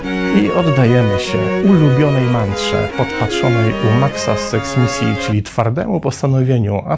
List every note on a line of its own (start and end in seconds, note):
0.00 0.42 F#3
0.00 0.41 C#4
0.00 0.43 A#4
0.00 0.43 F#5
0.42 0.83 A#3
0.42 2.46 F#4
0.42 0.83 C#5
0.42 0.86 C#5
0.83 1.26 B3
0.83 1.23 B4
0.83 1.24 D#5
1.23 1.66 F#3
1.23 1.64 A#4
1.23 1.63 C#5
1.63 2.88 B4
1.63 2.44 D#5
1.69 2.09 B3
2.09 2.46 A#3
2.46 2.87 G#3
2.46 2.88 G#4
2.46 2.91 F5
2.88 3.11 A#3
2.88 3.10 C#4
2.88 3.26 A#4
2.88 3.30 F#5
3.10 3.27 C4
3.10 3.30 D#4
3.26 3.68 C#4
3.26 3.70 F4
3.26 3.47 G#4
3.26 3.69 F5
3.52 4.11 C#5
3.68 4.09 G3
3.68 4.11 A#4
3.68 4.51 D#5
4.11 4.51 G#3
4.11 5.33 G#4
4.11 4.51 C5
4.51 4.92 C#3
4.51 5.13 C#5
4.51 5.33 F5
4.92 5.33 C#4
5.15 5.33 C5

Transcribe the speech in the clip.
I oddajemy się ulubionej mantrze podpatrzonej u Maxa z Sex Misji, czyli twardemu postanowieniu, a